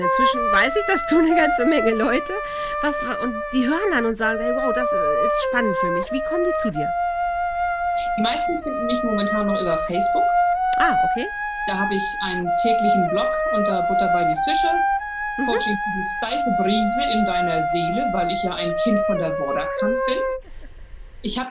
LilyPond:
\new Staff \with { instrumentName = "flute" } { \time 4/4 \tempo 4 = 94 c''8 d''8 e''4 f''8 e''8 d''4~ | d''2~ d''8 dis''4 d''8~ | d''8 c''4 dis''4 f''4.~ | f''4. dis''2 f''8~ |
f''8 fis''4 gis''2 f''8~ | f''8 dis''4 f''4 g''4 gis''8~ | gis''4. f''2~ f''8~ | f''4 dis''4 cis''4 c''4 | }